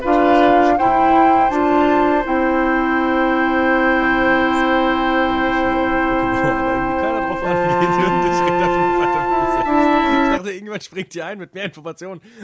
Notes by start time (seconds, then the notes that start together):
0.00 D4 F4 B4 F5
0.77 E4 C5 G5
1.50 D4 F4 A5
2.23 C4 E4 G5
7.41 F3 F4 A5
8.91 F4
9.30 E4
9.64 D4 E4 E5
10.02 C#4